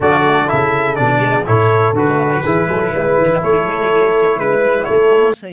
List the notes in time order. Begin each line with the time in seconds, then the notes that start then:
0.00 D3 F#4 A4 D5
0.48 C#3 E4 E5
0.95 B2 D4 D5
1.24 G#4
1.45 A2 E4 A4 C#5
1.92 D3 F#4 B4
2.42 E3 E4 G#4
2.68 F#3 A4
2.92 G#3 B4
3.17 E3
3.41 A3 A4 C#5
4.38 G#3 B4
4.84 A3 A4 C#5